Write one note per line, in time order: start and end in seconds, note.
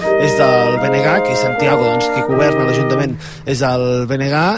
0.00 0.80 G3
0.00 1.54 D#4
0.00 0.77 A#4
0.00 0.76 D#5
0.76 1.54 G#3
0.76 1.55 C5
0.76 2.28 F5
1.54 2.30 A#3
1.54 2.31 D4
1.54 3.07 A#4
2.29 3.09 D#3
2.29 3.07 G4
2.29 3.05 D#5